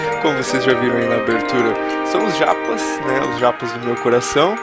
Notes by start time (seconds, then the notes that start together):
0.00 A#3 A#4 D5 F5
0.22 G#4 C5
0.43 B3 G4 D5 G5
0.86 C4 C5 D#5
1.29 D4 F4 A#4 F5
1.72 D#4 G5
2.77 G#5
3.00 D4 F4 A#5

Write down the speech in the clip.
Como vocês já viram aí na abertura, são os japas, né? Os japas do meu coração.